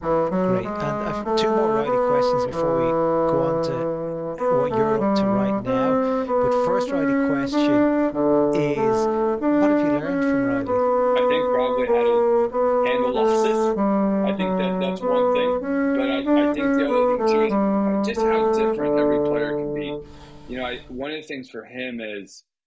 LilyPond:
\new Staff \with { instrumentName = "bassoon" } { \time 4/4 \tempo 4 = 96 e8 fis8 gis4 a4 b4 | e2. b8 a8 | g4 c'4 b4 cis'4 | d'4 d4 a4 d'4 |
cis'4 b2 ais4 | b4 a4 g4 fis4 | b4 cis'4 d'8 cis'8 b8 a8 | g4 a4 d2 | }